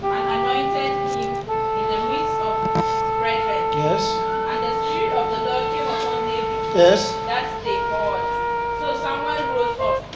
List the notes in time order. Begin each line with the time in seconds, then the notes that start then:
0.01 G4
1.46 A4
7.63 A#4
9.76 C5